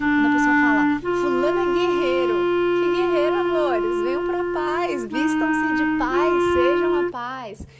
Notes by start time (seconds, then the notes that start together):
0.00 D4
1.02 F4
5.09 D#4
6.09 F4